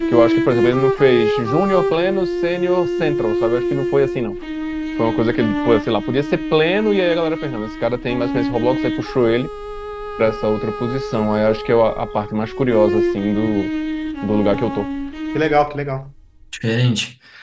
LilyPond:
\new Staff \with { instrumentName = "viola" } { \time 4/4 \tempo 4 = 123 e'4 f'8 g'8 gis'4 g'4 | f'1~ | f'4 dis'2 d'4 | dis'1~ |
dis'8 cis'4 dis'4 gis'4.~ | gis'1~ | gis'4. fis'8 f'4 dis'4~ | dis'4 cis'2 dis'4 | }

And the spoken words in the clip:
Que eu acho que, por exemplo, ele não fez Júnior, Pleno, Sênior, Central, sabe? Eu acho que não foi assim, não. Foi uma coisa que ele, pô, sei lá, podia ser pleno, e aí a galera fez, não, esse cara tem mais experiência em Roblox, aí puxou ele pra essa outra posição. Aí acho que é a a parte mais curiosa, assim, do, do lugar que eu tô. Que legal, que legal. Diferente.